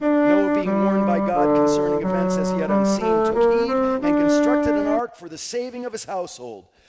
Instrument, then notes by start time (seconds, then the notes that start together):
bassoon
0.01 D4
0.65 G3
1.33 D3
2.02 F#3
2.67 G3
2.99 A3
3.34 A#3
3.66 C4
4.00 D4